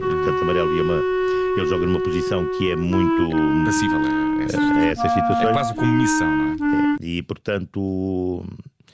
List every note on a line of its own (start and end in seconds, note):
0.00 2.88 F#4
2.88 3.29 E4
3.29 4.51 D#4
4.51 4.92 D4
4.95 5.74 A#3
5.74 6.56 D#4
6.56 6.98 D4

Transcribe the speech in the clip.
portanto, amarelo e uma. Ele joga numa posição que é muito. Passível a essas, a, a essas situações. É quase como missão, não é? É. E, portanto.